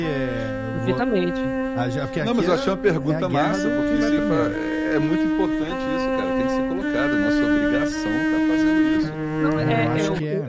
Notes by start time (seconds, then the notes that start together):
0.02 C4
3.40 D4
4.53 D#4
5.68 C4
6.81 D4
7.91 D#4
9.03 D#3